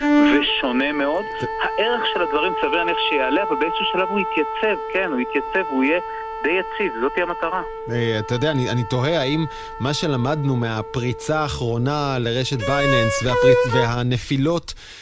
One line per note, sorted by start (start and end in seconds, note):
0.00 0.44 D4
0.45 12.59 A4
12.59 13.24 C#5
13.29 13.69 B4
13.69 13.91 A#4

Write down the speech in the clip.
ושונה מאוד. הערך של הדברים סביר להניח שיעלה, אבל באיזשהו שלב הוא יתייצב, כן, הוא יתייצב, הוא יהיה... די יציב, זאתי המטרה. אה, אתה יודע, אני, אני תוהה האם מה שלמדנו מהפריצה האחרונה לרשת בייננס והפריצ... והנפילות